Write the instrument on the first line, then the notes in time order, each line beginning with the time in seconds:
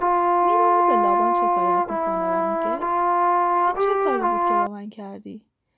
trombone
0.00 F4
1.87 E4
2.80 F4
3.75 G4
4.21 F4